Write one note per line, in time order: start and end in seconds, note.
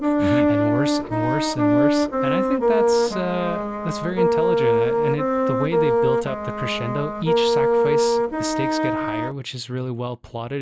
0.00 1.03 D4
1.10 1.57 D#4
1.57 2.08 D4
2.11 2.60 C4
2.60 3.09 A#3
3.09 4.12 G#3
4.15 5.16 A#3
5.16 5.68 C4
5.70 6.22 A#3
6.24 7.25 G#3
7.25 8.28 A#3
8.31 9.32 D#4